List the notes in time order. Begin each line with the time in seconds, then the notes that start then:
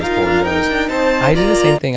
0.00 D#4 F4 A#4 F5
0.24 D4
0.44 D#4 G5
0.69 D4
0.89 C4 C5 A5
1.34 A#3 F4 D5 A#5